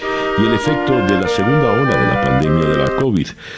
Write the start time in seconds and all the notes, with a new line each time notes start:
0.00 D#4 G4 A#4 D#5
0.62 D4 F4 F5
0.90 C5
1.22 A#3 A#4 D5
1.84 G3 B4 G5
2.14 F5
2.41 C4 G4 C5 D#5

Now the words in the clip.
y el efecto de la segunda ola de la pandemia de la COVID,